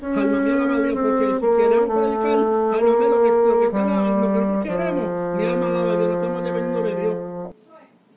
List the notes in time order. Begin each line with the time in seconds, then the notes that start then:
0.00 C#4
0.94 C4
1.40 A#3
1.87 A3
2.79 A#3
3.72 G3
4.67 F3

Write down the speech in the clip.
Alma mía, alaba a Dios. Porque si queremos predicar, alma mía, lo que, lo que, está, lo que nosotros queremos, mi alma alaba a Dios. No estamos dependiendo de Dios.